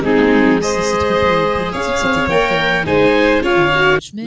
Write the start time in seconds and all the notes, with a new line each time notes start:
0.00 G#3 C4 D#4 G#4
0.61 G#4 C5 D#5
1.72 C#4 C#5 F5
2.02 C4
2.29 A#3 A#4 G5
2.84 G#3 D#4 C5 G#5
3.41 C#4 F4 C#5 F5
3.74 F#4